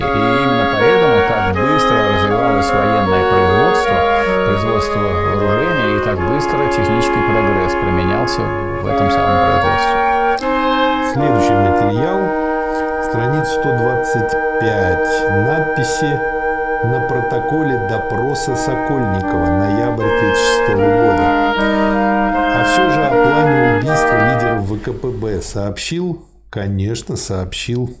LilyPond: <<
  \new Staff \with { instrumentName = "flute" } { \time 4/4 \tempo 4 = 78 f''4 fis''4 gis''4 f''4 | fis''4 f''8 dis''2~ dis''8 | cis''2.~ cis''8 f''8~ | f''8 g''4 gis''4 f''4 g''8~ |
g''1~ | g''1~ | g''2 gis''4 f''4 | dis''8 f''2~ f''8 dis''4 | }
  \new Staff \with { instrumentName = "oboe" } { \time 4/4 cis''2 dis''4 cis''4~ | cis''2. c''4 | gis'2.~ gis'8 cis''8~ | cis''4. c''4 ais'4.~ |
ais'1~ | ais'1~ | ais'2 c''4 ais'4~ | ais'4 c''4 ais'8 gis'8 g'4 | }
  \new Staff \with { instrumentName = "clarinet" } { \time 4/4 gis'4 ais'4 gis'2 | fis'8 gis'8 ais'4 gis'4. fis'8 | f'2.~ f'8 gis'8~ | gis'8 ais'4 dis'4 f'4 dis'8~ |
dis'1~ | dis'1~ | dis'2. d'4 | dis'2 d'4 ais4 | }
  \new Staff \with { instrumentName = "bassoon" } { \time 4/4 cis'4 ais4 c'4 cis'8 c'8 | ais4 gis8 fis8 gis4 gis,4 | cis2.~ cis8 cis'8 | c'8 ais4 c'4 d'4 dis'8~ |
dis'4. dis2~ dis8~ | dis1 | dis'4 d'4 ais4. gis8 | g4 gis4 ais4 dis4 | }
>>